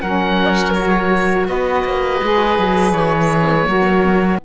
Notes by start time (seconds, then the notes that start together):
0.00 F#3 C#4 A#4 F#5
0.73 F#4 C#5
1.47 B3 B4 D#5
1.84 A#3
2.22 G#3 G#4
2.58 F#3
2.92 E3 C#5
3.67 F#3 F#4 A#4